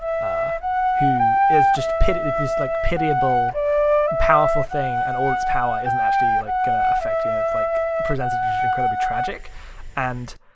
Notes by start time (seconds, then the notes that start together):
0.00 E5
0.60 F#5
1.18 G5
1.76 E5
2.93 F#5
3.53 D5
4.07 E5
4.68 F#5
5.84 G5
6.45 F#5
7.00 E5
8.17 F#5